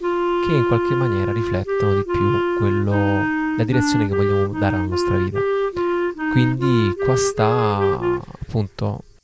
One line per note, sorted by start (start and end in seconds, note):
0.00 1.63 F4
1.64 2.05 G4
2.05 2.87 F4
2.87 3.68 D#4
3.68 4.09 D4
4.09 4.49 G4
4.50 4.88 D#4
4.88 5.29 F4
5.32 5.72 G4
5.72 6.13 F4
6.14 6.55 D#4
6.58 6.95 F4
6.95 7.34 G4
7.34 7.74 G#4
7.77 7.97 G4
7.99 8.19 F4